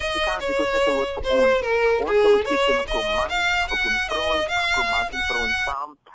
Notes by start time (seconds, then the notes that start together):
0.00 D#5
0.40 C#5
1.23 C5
1.61 A#4
2.07 G#4
2.45 C#5
2.87 D#5
3.29 F5
3.68 F#5
4.08 D#5
4.48 F5
5.12 F#5